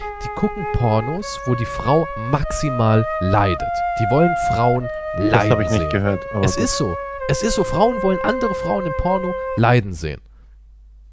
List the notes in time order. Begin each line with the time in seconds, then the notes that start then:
0.00 G#4
1.20 C#5
2.42 D#5
3.58 F5
4.79 D#5
6.02 C#5
7.19 C5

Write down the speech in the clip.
die gucken Pornos, wo die Frau maximal leidet. Die wollen Frauen leiden Das habe ich nicht sehen. gehört. Aber Es gut. ist so. Es ist so. Frauen wollen andere Frauen im Porno leiden sehen.